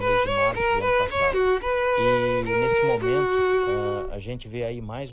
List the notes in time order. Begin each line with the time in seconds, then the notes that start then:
0.00 B4
0.26 C#5
0.55 A#4
0.81 B4
1.10 C#5
1.33 F#4
1.61 B4
2.45 A#4
3.01 F#4